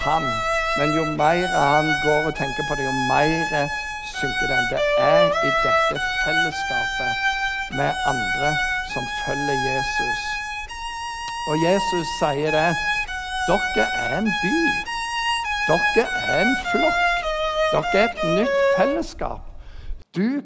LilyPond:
\new Staff \with { instrumentName = "violin" } { \time 4/4 \tempo 4 = 101 e''2 fis''2 | gis''2. fis''4 | d''4 e''4 fis''4 g''4~ | g''4 fis''2 gis''4~ |
gis''2 ais''2~ | ais''4 gis''4 fis''2 | gis''4 ais''4 gis''4 fis''4 | f''4 dis''4 f''8 dis''8 cis''4 | }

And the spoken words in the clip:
han. Men jo mer han går og tenker på det, jo mer synker den. Det er i dette fellesskapet med andre som følger Jesus. Og Jesus sier det. Dere er en by. Dere er en flokk. Dere er et nytt fellesskap. Du